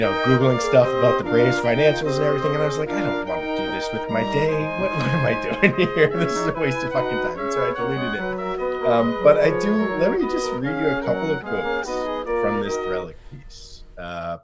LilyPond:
<<
  \new Staff \with { instrumentName = "oboe" } { \time 4/4 \tempo 4 = 147 g''4 f''4 dis''4 f''4 | g''4 dis''2 f''4 | g''2 ais''4 gis''4~ | gis''2 dis''4 e''4 |
gis''4 fis''4 e''4 fis''4~ | fis''8 e''8 dis''2 cis''4~ | cis''4 dis''4 f''4 fis''4 | f''4 dis''4 d''4 dis''4 | }
  \new Staff \with { instrumentName = "flute" } { \time 4/4 dis''4 d''4 c''4 ais'4~ | ais'4 c''2 ais'4~ | ais'2. c''4~ | c''2. cis''4 |
b'2 cis''2 | b'8 ais'8 b'2. | ais'4 b'8 ais'8 gis'4 ais'4 | gis'4 fis'8 gis'8 ais'2 | }
  \new Staff \with { instrumentName = "horn" } { \time 4/4 ais'4. gis'8 g'4 f'4 | dis'8 f'8 g'4 gis'4 f'4 | dis'1~ | dis'2 gis'2 |
e'4 fis'4 gis'4 cis'4 | fis'2 gis'2 | fis'2 cis'2 | b8 cis'8 dis'4 f'4 fis'4 | }
  \new Staff \with { instrumentName = "bassoon" } { \time 4/4 dis'4 ais4 c'4 d'4 | dis'4 c'2 d'4 | dis'2 g4 gis4~ | gis2. cis'8 dis'8 |
e'4 dis'4 cis'8 b8 ais8 gis8 | fis4 b8 ais8 gis8 fis8 f4 | fis4 b4 cis'4 fis4 | gis8 ais8 b4 ais4 dis4 | }
>>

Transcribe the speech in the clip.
know, Googling stuff about the Braves financials and everything. And I was like, I don't want to do this with my day. What, what am I doing here? This is a waste of fucking time. And so I deleted it. Um, but I do, let me just read you a couple of quotes from this Drellich piece uh,